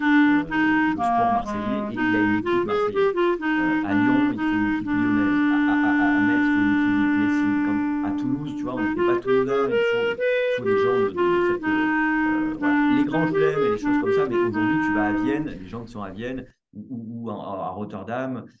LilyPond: \new Staff \with { instrumentName = "clarinet" } { \time 4/4 \tempo 4 = 124 d'4 dis'4 ais4 gis4 | dis'4 f'8 gis'8 g'8 f'8 dis'4 | d'4 dis'4 d'2~ | d'1~ |
d'2 dis'8 f'8 g'8 gis'8 | ais'4 b'4 g'4 f'4 | dis'2 d'4 dis'8 g'8 | gis'8 d'8 g'8 f'8 dis'2 | }